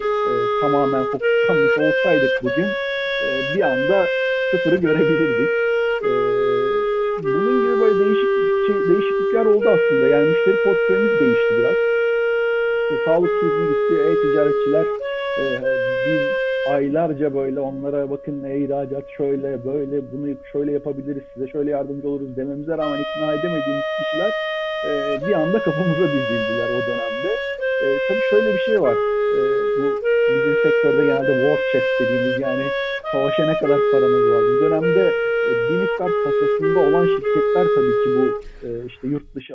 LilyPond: \new Staff \with { instrumentName = "clarinet" } { \time 4/4 \tempo 4 = 50 gis'4 ais'8 c''8 cis''4 c''4 | ais'4 gis'4 g'2 | ais'2. gis'4~ | gis'8 cis''8 c''4 cis''2~ |
cis''2. dis''4~ | dis''4 cis''2 c''4 | gis'4 ais'4 c''4 cis''8 dis''8 | gis'4 ais'4 gis'8 g'8 gis'4 | }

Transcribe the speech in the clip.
e, tamamen fokuslanmış olsaydık bugün e, bir anda sıfırı görebilirdik. Ee, bunun gibi böyle değişik şey, değişiklikler oldu aslında. Yani müşteri portföyümüz değişti biraz. İşte sağlık turizmi gitti, e-ticaretçiler e, biz aylarca böyle onlara bakın e-ihracat şöyle böyle bunu şöyle yapabiliriz size şöyle yardımcı oluruz dememize rağmen ikna edemediğimiz kişiler e, bir anda kafamıza dizildiler o dönemde. E, tabii şöyle bir şey var. E, bu bizim sektörde genelde war chest dediğimiz yani savaşa ne kadar paranız var? Bu dönemde e, bir miktar kasasında olan şirketler tabii ki bu e, işte yurt dışı